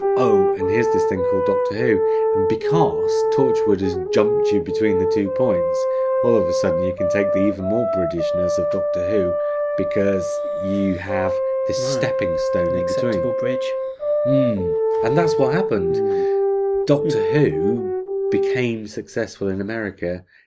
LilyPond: \new Staff \with { instrumentName = "horn" } { \time 4/4 \tempo 4 = 103 g'4 a'4 b'4 a'4~ | a'8 gis'8 a'4. gis'16 fis'16 gis'4 | a'4 c''2. | d''4 e''4 d''2~ |
d''2. c''4~ | c''1 | d''4 a'2 g'4~ | g'4 a'4 g'8 fis'8 g'4 | }